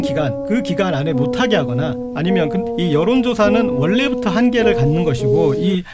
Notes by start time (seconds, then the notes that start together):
0.00 C#4
1.12 B3
2.27 A#3
3.43 B3
4.60 A#3
5.18 G#3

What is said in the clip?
기간 그 기간 안에 못하게 하거나 아니면 그- 이 여론조사는 원래부터 한계를 갖는 것이고 이